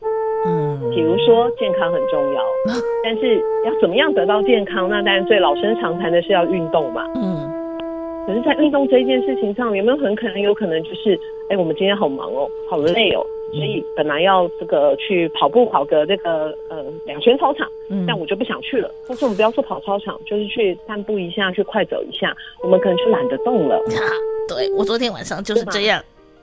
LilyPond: \new Staff \with { instrumentName = "horn" } { \time 4/4 \tempo 4 = 77 a'4 ais'4 c''4. ais'8 | a'4 g'4 f'2 | e'2.~ e'16 g'8.~ | g'16 a'2.~ a'8.~ |
a'1~ | a'1~ | a'1~ | a'4 b'4 a'4. g'8 | }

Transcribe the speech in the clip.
嗯，比如说健康很重要，但是要怎么样得到健康？那当然最老生常谈的是要运动嘛。嗯。可是，在运动这一件事情上，有没有很可能有可能就是，哎、欸，我们今天好忙哦，好累哦，所以本来要这个去跑步跑个这个呃两圈操场，嗯，但我就不想去了。或是我们不要说跑操场，就是去散步一下，去快走一下，我们可能就懒得动了。啊，对，我昨天晚上就是这样。